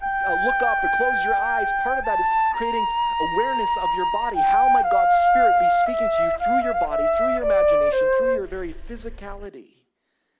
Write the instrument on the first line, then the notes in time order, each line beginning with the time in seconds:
flute
0.00 G5
2.03 A5
2.53 A#5
4.34 G5
4.83 F5
5.86 E5
6.39 F5
6.62 E5
6.73 F5
6.89 E5
7.41 D5
7.91 C5